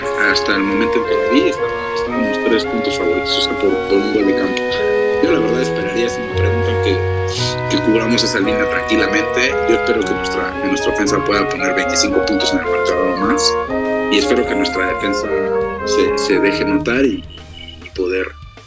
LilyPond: <<
  \new Staff \with { instrumentName = "trumpet" } { \time 4/4 \tempo 4 = 114 cis''2 c''4 cis''4 | dis''4 f''2 fis''4 | dis''2 cis''2~ | cis''2 b'2 |
dis''2 f''4 fis''4 | gis''4 cis''8 dis''8 f''4 fis''4 | f''8 dis''8 cis''4 dis''4 f''4~ | f''4 dis''8 cis''8 c''4 ais'4 | }
  \new Staff \with { instrumentName = "horn" } { \time 4/4 gis'4 ais'4 c''4 ais'4 | gis'2. fis'4~ | fis'4 gis'2 fis'4~ | fis'1 |
b'2. ais'4 | gis'2 cis''2 | c''4 ais'4 gis'2 | cis''8 c''8 ais'4 gis'2 | }
  \new Staff \with { instrumentName = "trombone" } { \time 4/4 f'1 | dis'4 cis'2. | b1 | ais2 dis'2 |
fis'2 gis'4 cis'4~ | cis'8 dis'8 f'8 fis'8 gis'4 cis'8 dis'8 | f'2 dis'4 cis'8 dis'8 | f'4 ais4 c'8 cis'8 dis'4 | }
  \new Staff \with { instrumentName = "tuba" } { \time 4/4 cis'4 ais4 a4 ais4 | c'4 cis'2 ais4 | b4 gis4 e4 fis4 | fis,2 b,2 |
b4 ais4 gis4 fis4 | cis'4 cis4 cis'8 c'8 ais4 | a4 ais4 c'4 cis'8 c'8 | ais8 gis8 g4 gis4 dis4 | }
>>